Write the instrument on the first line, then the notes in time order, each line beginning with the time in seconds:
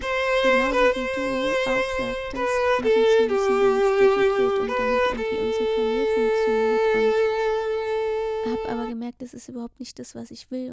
violin
0.01 C5
0.72 B4
0.92 C5
2.35 B4
2.82 A4
3.28 G4
4.67 B4
5.17 A4